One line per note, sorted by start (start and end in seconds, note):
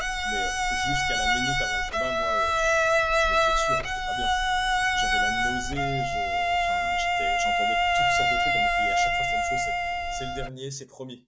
0.00 1.90 F#5
1.92 3.83 E5
3.84 5.74 F#5
5.75 10.49 F5